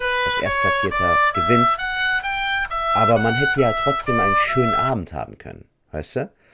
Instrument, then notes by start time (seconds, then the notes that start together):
oboe
0.00 B4
0.44 C#5
0.90 D5
1.33 E5
1.77 F#5
2.23 G5
2.70 E5
3.15 F#5
3.57 E5
4.06 D5
4.47 E5